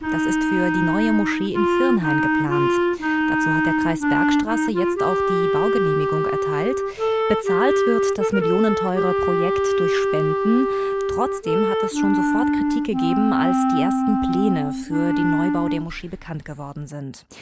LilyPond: \new Staff \with { instrumentName = "clarinet" } { \time 4/4 \tempo 4 = 121 dis'2. f'4 | dis'4 f'4 dis'2 | d'4 dis'8 f'8 g'2~ | g'2 a'4 g'4~ |
g'8 a'16 ais'16 a'4 g'2~ | g'2. a'4 | d'2 c'2~ | c'2 d'2 | }